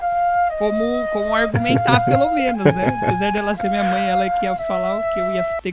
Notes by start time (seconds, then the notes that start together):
0.00 F5
0.49 D#5
1.53 F5
2.53 G#5
3.56 F5
4.58 E5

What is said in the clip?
Como, como argumentar, pelo menos, né? Apesar dela ser minha mãe, ela é que ia falar o que eu ia ter